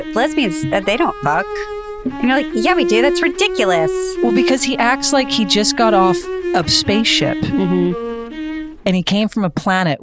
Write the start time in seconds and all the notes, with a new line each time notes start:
0.00 D#4
0.82 G#4
2.10 C#4
2.30 D#4
2.50 F4
3.35 F#4
4.15 F4
4.58 C#4
5.79 F4
6.23 F#4
6.41 F4
6.64 D#4
6.84 C#4
7.04 D#4
7.47 C#4
7.90 A#3
8.30 D#4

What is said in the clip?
lesbians, uh, they don't fuck. And you're like, yeah, we do. That's ridiculous. Well, because he acts like he just got off a spaceship Mm-hmm. And he came from a planet